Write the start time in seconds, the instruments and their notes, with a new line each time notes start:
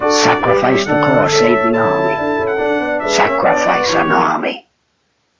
0.00 tuba D4, trombone F#4, horn A4, trumpet D5
0.43 tuba G3, trombone G4, horn B4
0.66 horn C#5, trumpet E5
0.84 tuba D3, trombone A4, horn D5, trumpet F#5
1.30 tuba A3, horn C#5, trumpet E5
1.72 trombone E4, trumpet A5
2.17 tuba D4, horn A4
2.39 tuba C#4
2.46 trumpet F#5
2.57 trombone D4, tuba D4
2.79 tuba B3, horn D5
2.99 tuba G#3, horn B4, trumpet E5
3.22 tuba A#3, trombone C#4, horn C#5
3.43 tuba B3, trombone D4, trumpet D5
3.66 trombone F#4, horn B4
3.87 tuba E3, trombone G4, trumpet C#5
4.07 tuba F#3, trombone F#4, horn A#4